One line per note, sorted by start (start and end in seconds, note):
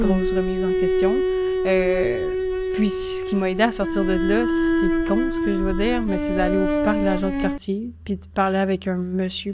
0.01 3.80 F#4
3.80 6.07 E4
6.07 7.20 D4
7.20 7.58 C#4